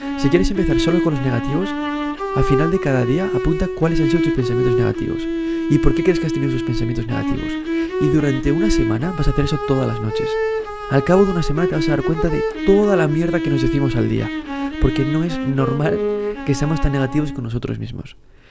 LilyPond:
\new Staff \with { instrumentName = "viola" } { \time 4/4 \tempo 4 = 110 cis'4 e'4 cis'4 d'4 | g'4 fis'2 e'4 | fis'4 e'2.~ | e'4 cis'8 dis'8 e'8 fis'8 dis'8 e'8~ |
e'8 gis'2 a'4 gis'8~ | gis'4~ gis'16 fis'16 e'8 fis'16 gis'16 a'8 dis'8 fis'8 | e'2 dis'8 cis'8 dis'4 | c'8 ais8 gis4 cis'2 | }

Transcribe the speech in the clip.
Si quieres empezar solo con los negativos, al final de cada día apunta cuáles han sido tus pensamientos negativos y por qué crees que has tenido esos pensamientos negativos. Y durante una semana vas a hacer eso todas las noches. Al cabo de una semana te vas a dar cuenta de toda la mierda que nos decimos al día, porque no es normal que seamos tan negativos con nosotros mismos.